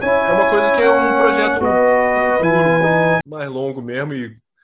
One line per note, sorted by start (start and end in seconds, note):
0.00 0.78 C#4
0.00 0.81 E4
0.00 1.60 C#5
0.00 0.80 G#5
0.78 1.58 A#3
0.78 1.60 C#4
0.78 1.61 F#5
1.60 2.39 B3
1.60 2.40 F#4
1.60 3.21 B4
1.60 2.43 D#5
2.39 3.19 E3
2.39 2.80 E4
2.39 3.21 G#5
2.82 3.21 D#4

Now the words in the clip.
é uma coisa que é um projeto para o futuro, mais longo mesmo, e